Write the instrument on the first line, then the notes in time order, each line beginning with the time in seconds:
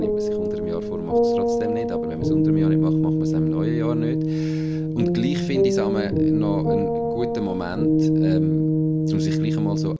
tuba
0.00 G#3
1.09 A#3
2.21 D#3
4.98 F3
5.53 G3
6.11 D#3
6.64 A#3
7.77 D#3